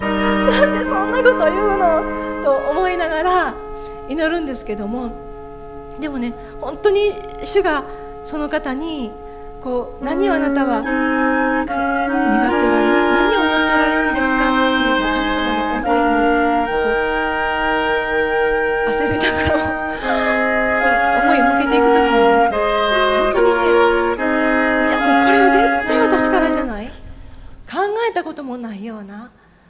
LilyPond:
<<
  \new Staff \with { instrumentName = "flute" } { \time 4/4 \tempo 4 = 72 dis''4 c''2 cis''8. f''16~ | f''1~ | f''1~ | f''4 gis''4 f''8 fis''8 gis''4 |
g''2 gis''4 f''4 | g''1 | dis''4 f''4 fis''8 f''8 dis''4 | cis''4 dis''4 f''4 dis''4 | }
  \new Staff \with { instrumentName = "oboe" } { \time 4/4 ais'4 gis'2.~ | gis'1~ | gis'1~ | gis'2. ais'4~ |
ais'4 c''2 ais'4~ | ais'1 | gis'2 ais'4 c''4 | ais'4 gis'2. | }
  \new Staff \with { instrumentName = "clarinet" } { \time 4/4 dis'2. cis'4~ | cis'1~ | cis'1~ | cis'4 dis'4 cis'8 dis'8 f'4 |
dis'2. d'4 | dis'1~ | dis'4 cis'2 gis'8 fis'8 | f'4 dis'4 cis'4 dis'4 | }
  \new Staff \with { instrumentName = "bassoon" } { \time 4/4 g4 gis2 cis4~ | cis1~ | cis1 | cis'4 c'4 cis'4 d'4 |
dis'4 c'4 gis4 ais4 | dis2. dis'4 | c'4 cis'4 ais4 gis4 | ais4 c'4 cis'4 c'4 | }
>>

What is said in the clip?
なんでそんなこと言うのと思いながら祈るんですけどもでもね本当に主がその方にこう何をあなたは願っておられる何を思っておられるんですかっていうこう神様の思いにこう焦りながらもこう思いを向けていく時にね本当にねいやもうこれは絶対私からじゃない。考えたこともないような